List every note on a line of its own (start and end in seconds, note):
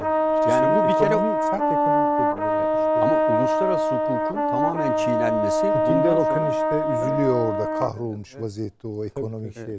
0.00 1.57 D#4
1.57 2.36 D4
2.36 4.33 D#4
4.33 4.73 D4
4.74 7.90 D#4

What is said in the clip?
yani. İşte yani bu bir kere ekonomi, sert ekonomik tedbirler alacak. ama uluslararası hukukun tamamen çiğnenmesi. Putin de bundan bakın sonra- işte üzülüyor orada kahrolmuş vaziyette o ekonomik Evet, şeyler.